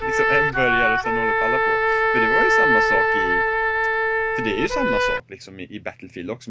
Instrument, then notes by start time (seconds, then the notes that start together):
oboe
0.00 A4
0.53 F#4
1.03 A4
4.69 B4